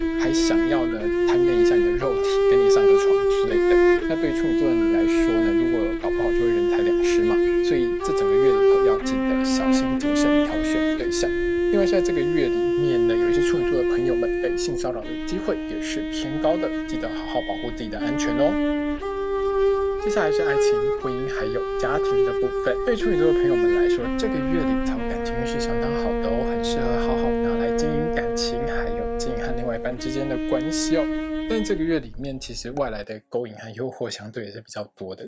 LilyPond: \new Staff \with { instrumentName = "viola" } { \time 4/4 \tempo 4 = 60 e'4 f'4 g'4. f'8 | e'2 f'2 | g'4 c'4 d'8 dis'8 f'4~ | f'2. dis'4~ |
dis'2 d'4 g'4 | gis'4 g'2 f'4 | c'4 ais2.~ | ais2 dis'2 | }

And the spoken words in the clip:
还想要呢贪恋一下你的肉体，跟你上个床之类的。那对于处女座的你来说呢，如果搞不好就会人财两失嘛。所以这整个月里头要记得小心谨慎挑选对象。另外，在这个月里面呢，有一些处女座的朋友们被性骚扰的机会也是偏高的，记得好好保护自己的安全哦。接下来是爱情、婚姻还有家庭的部分。对处女座的朋友们来说，这个月里头感情运是相当好的哦，很适合好好拿来经营感情，还有经营和另外一半之间的关系哦。但这个月里面，其实外来的勾引和诱惑相对也是比较多的。